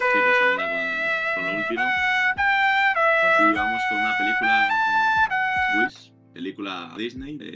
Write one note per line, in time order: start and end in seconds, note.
0.00 0.57 B4
0.57 1.75 E5
1.75 2.34 F#5
2.36 2.95 G5
2.95 3.54 E5
3.55 4.42 F#5
4.42 4.69 G5
4.69 5.28 A5
5.29 5.88 F#5